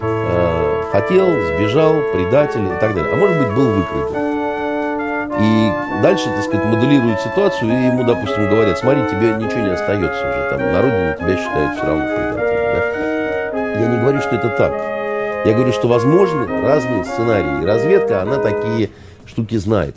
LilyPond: <<
  \new Staff \with { instrumentName = "trumpet" } { \time 4/4 \tempo 4 = 102 cis''4. d''8 e''4 cis''4~ | cis''8 d''8 e''4 cis''4 fis''4~ | fis''8 f''8 a''2 gis''4 | a''4 gis''8 fis''16 gis''16 e''4 fis''4 |
gis''8 fis''8 f''4 g''4 gis''4 | fis''4 f''4 fis''4 gis''8 fis''8 | f''4 dis''2 cis''4 | dis''4 f''4 dis''8. cis''16 b'4 | }
  \new Staff \with { instrumentName = "horn" } { \time 4/4 a'2 b'4 a'4~ | a'4 b'4 a'2~ | a'4 d''4 b'2 | cis''4 dis''4 cis''4 c''8 cis''8 |
dis''4 cis''2 dis''8 f''8 | dis''4 d''4 dis''2~ | dis''8 cis''4. c''4 ais'4 | gis'8 fis'8 f'4 ais'4 gis'4 | }
  \new Staff \with { instrumentName = "trombone" } { \time 4/4 e'1 | fis'4 e'2 d'4~ | d'4 f'4 fis'4 e'4~ | e'4 dis'4 gis'4 a'4 |
gis'2 ais'4 gis'8 f'8 | fis'8 gis'8 ais'2 gis'4~ | gis'2. f'4 | dis'4 cis'4 ais4 dis'4 | }
  \new Staff \with { instrumentName = "tuba" } { \time 4/4 a,4 a4 gis4 a4 | gis8 fis8 gis4 a4 d'4~ | d'2 dis'4 e'4 | cis'4 c'4 cis'4 dis'8 cis'8 |
c'8 gis8 cis'4 c'8 ais8 c'8 d'8 | dis'4 ais4 dis'8 cis'8 c'4 | cis'4 gis2 ais4 | c'4 cis'4 g4 gis4 | }
>>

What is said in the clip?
э, хотел, сбежал, предатель и так далее. А может быть, был выкраден. И дальше, так сказать, моделируют ситуацию, и ему, допустим, говорят, смотри, тебе ничего не остается уже, там, на родине тебя считают все равно предателем, да. Я не говорю, что это так. Я говорю, что возможны разные сценарии. И разведка, она такие штуки знает.